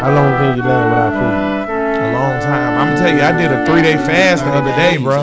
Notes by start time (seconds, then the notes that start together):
0.00 E3 B3 G4 E5
0.56 D4 F#4 F#5
0.62 A3
1.09 G3 B4 E5
1.66 A3 C#4 A4
2.20 D3 D4 F#5
3.30 D4
3.86 C#4
4.39 B3 B4 G#5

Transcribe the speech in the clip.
How long can you last without food? a long time. I'm gonna tell you, I did a three day fast the other day, bro.